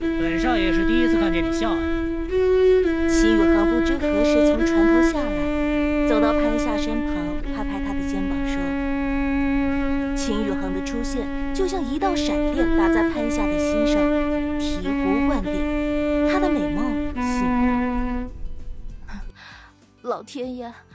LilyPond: \new Staff \with { instrumentName = "viola" } { \time 4/4 \tempo 4 = 105 e'1 | fis'4 e'2 d'4 | e'4 d'2.~ | d'4 cis'2.~ |
cis'1~ | cis'4 d'4 e'4 d'4~ | d'2 cis'4 d'4~ | d'2 b2 | }